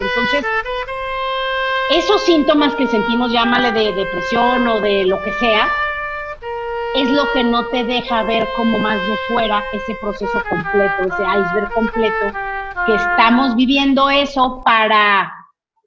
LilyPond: \new Staff \with { instrumentName = "oboe" } { \time 4/4 \tempo 4 = 141 b'4 a'8 b'8 c''2~ | c''2 ais'2 | g'4 c''2. | d''2. ais'4~ |
ais'2. c''4~ | c''1 | ais'8 gis'8 g'4 f'4. ais'8 | a'4 g'4 f'2 | }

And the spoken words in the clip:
Entonces, esos síntomas que sentimos, llámale de depresión o de lo que sea, es lo que no te deja ver como más de fuera ese proceso completo, ese iceberg completo, que estamos viviendo eso para,